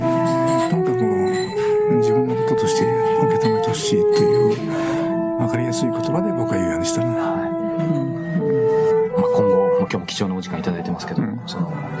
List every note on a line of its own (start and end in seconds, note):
0.00 0.71 E4
0.71 1.47 F#4
1.52 2.26 G#4
2.26 3.78 A4
3.79 4.55 G#4
4.57 8.37 E4
8.38 9.10 A4
9.10 9.86 B4